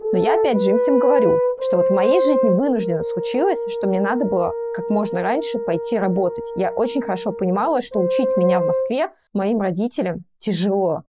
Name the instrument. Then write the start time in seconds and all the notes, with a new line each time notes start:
horn
0.00 A4
0.51 B4
1.58 C5
2.63 A#4
7.91 C5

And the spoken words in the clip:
Но я опять же им всем говорю, что вот в моей жизни вынужденно случилось, что мне надо было как можно раньше пойти работать. Я очень хорошо понимала, что учить меня в Москве моим родителям тяжело.